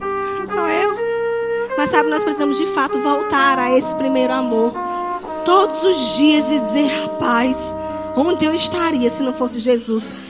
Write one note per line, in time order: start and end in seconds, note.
0.00 0.48 G4
0.49 0.96 G#4
0.96 1.68 A#4
1.68 1.92 C5
1.92 2.14 A#4
2.14 2.38 G#4
2.38 2.85 G4
2.88 3.35 G#4
3.35 3.80 F4
3.80 4.74 D#4
4.74 5.21 F4
5.26 9.52 D#4